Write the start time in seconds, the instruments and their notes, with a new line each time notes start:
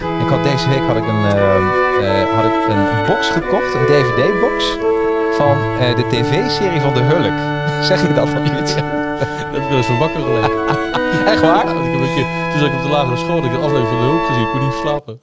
0.00 tuba E3, cello E4, saxophone G#4, oboe B4
1.01 oboe C#5
1.36 tuba B3, cello F#4, saxophone B4, oboe D5
2.02 tuba C#4, cello E4, saxophone A4, oboe E5
2.71 cello D4, tuba D4, oboe F#5
3.08 tuba C#4, cello E4
3.40 tuba B3, cello F#4, saxophone B4, oboe D5
3.76 tuba A3
4.09 tuba G#3, cello E4
4.77 tuba A3, saxophone A4, oboe C#5
5.44 tuba A2
6.13 tuba D3, cello D4, oboe F#5
8.89 tuba D4
9.54 tuba C#4, cello E4, oboe A5
10.19 tuba A3, saxophone C#5, oboe G#5
10.56 oboe F#5
10.91 tuba B3, cello D#4, saxophone B4
11.57 tuba E3, cello E4, oboe G#5
13.62 tuba A3, saxophone C#5, oboe A5